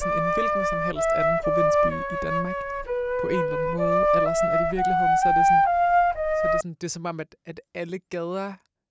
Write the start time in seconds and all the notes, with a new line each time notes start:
0.00 D5
0.94 E5
1.42 D5
1.89 C#5
2.86 B4
3.78 D5
4.25 E5
4.75 F#5
5.20 G5
5.66 F5
6.14 D#5